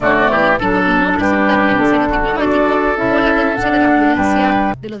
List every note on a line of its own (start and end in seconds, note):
0.00 0.29 D3
0.00 0.59 A3
0.00 0.31 F#4
0.00 0.59 D5
0.29 0.59 E3
0.29 0.58 G4
0.58 1.18 F#3
0.58 2.37 D4
0.58 1.18 A4
0.58 1.20 A4
1.18 1.78 G3
1.18 2.08 G4
1.18 1.79 B4
1.78 2.36 D3
1.78 2.37 A4
2.09 2.39 F#4
2.36 2.95 D4
2.36 2.95 F#4
2.36 4.15 A4
2.36 2.96 D5
2.95 3.55 C#4
2.95 3.55 E4
2.95 3.55 E5
3.55 4.74 D4
3.55 4.17 D4
3.55 4.15 F#5
4.15 4.74 G3
4.15 4.74 B4
4.15 4.74 G5